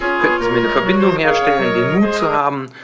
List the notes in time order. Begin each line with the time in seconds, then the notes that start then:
0.00 C#4 F4 G#4 C#5
0.18 B3
0.39 A#3 A#4
0.62 G#3
0.80 F#3 F#4
0.99 F3 C5
1.20 D#3 G#4 C#5 F5
1.40 C#3
1.58 F#3 A#4 D#5
1.98 G#3 G#4 C5
2.20 A#4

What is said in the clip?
könnten Sie mir eine Verbindung herstellen, den Mut zu haben,